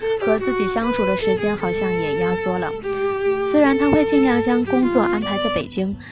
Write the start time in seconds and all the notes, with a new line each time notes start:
0.00 A4
0.20 G4
0.40 F#4
0.82 B4
1.20 A4
1.38 G#4
1.59 A4
2.82 G4
3.63 A4
4.66 G4
4.82 F4
5.21 D5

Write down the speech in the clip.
和自己相处的时间好像也压缩了。虽然他会尽量将工作安排在北京，